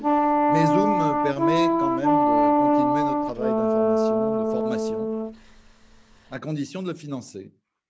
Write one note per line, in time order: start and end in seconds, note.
0.00 1.33 D4
1.35 2.00 E4
2.00 3.32 D4
3.32 5.32 A3